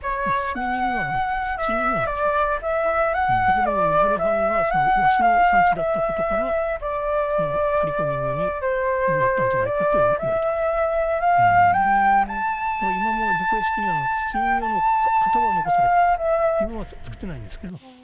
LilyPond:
\new Staff \with { instrumentName = "flute" } { \time 4/4 \tempo 4 = 115 cis''4 fis''2 e''4 | d''4 e''4 fis''4 d''4 | e''4 fis''4 f''4 e''4~ | e''4 d''2.~ |
d''8 c''2 d''4 e''8~ | e''4. f''4 g''4 a''8~ | a''2.~ a''8 g''8 | a''2 f''4 e''4 | }